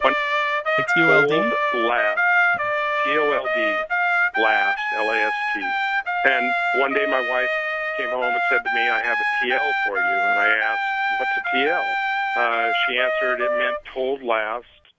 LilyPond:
\new Staff \with { instrumentName = "trumpet" } { \time 4/4 \tempo 4 = 139 d''4. dis''8 f''4 d''4~ | d''8 dis''8 f''4 d''2 | dis''4 f''4 g''4 gis''4~ | gis''4 g''4 f''2 |
dis''2. f''4 | g''4 gis''4 g''4 f''4~ | f''8 g''2 f''8 g''4~ | g''4 f''4 dis''4 d''4 | }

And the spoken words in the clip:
One- Like T O L D? Told last. Yeah. T O L D. Last. L A S T. And one day my wife came home and said to me, "I have a TL for you." And I asked, "What's a TL?" Uh, she answered, "It meant told last,"